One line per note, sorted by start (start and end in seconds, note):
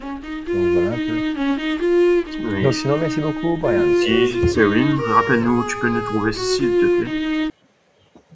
0.00 0.22 C#4
0.23 0.45 D#4
0.46 0.91 F4
0.91 1.35 D#4
1.35 1.57 C#4
1.57 1.79 D#4
1.79 2.24 F4
2.26 3.62 D#4
3.64 4.08 F4
4.08 4.30 F#4
4.33 4.54 F4
4.54 4.98 D#4
4.98 5.43 A#4
5.43 6.34 G#4
6.36 6.59 F#4
6.59 7.05 F4
7.06 7.50 D#4